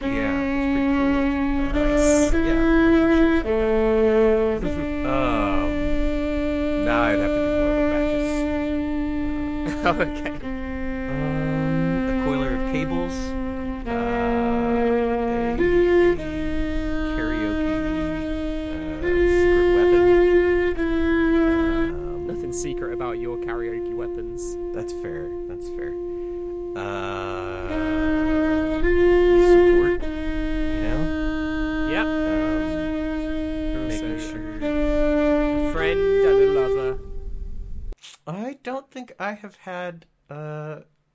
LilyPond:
\new Staff \with { instrumentName = "viola" } { \time 4/4 \tempo 4 = 52 cis'4. d'8 e'4 a4 | d'1~ | d'4 c'2. | ais4. f'8 dis'2~ |
dis'8 f'4. e'4 f'4~ | f'1 | dis'4 f'4 dis'2~ | dis'2 d'4 g'4 | }